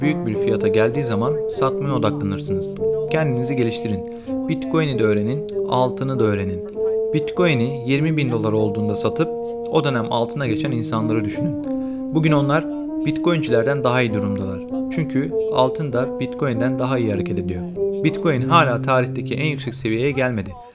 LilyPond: \new Staff \with { instrumentName = "tuba" } { \time 4/4 \tempo 4 = 98 f8 g8 a8 ais8 a8 g8 d4 | g8 a8 ais2 c'4 | gis4 g4 gis4 a4 | ais4 dis4 ais2~ |
ais4 dis4 dis'8 d'8 c'4 | d'4 dis'4 a4 b4 | c'4 a4 b4 c'4 | f4 g4 c2 | }